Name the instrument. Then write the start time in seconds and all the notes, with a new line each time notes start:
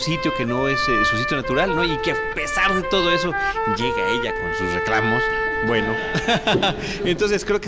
oboe
0.00 C5
0.47 D5
1.42 C5
1.66 A#4
1.87 A4
2.37 D5
2.82 C5
3.30 G4
3.53 A4
3.78 A#4
4.26 A4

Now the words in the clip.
sitio que no es eh, su sitio natural, ¿no? Y que a pesar de todo eso, llega ella con sus reclamos. Bueno. Entonces creo que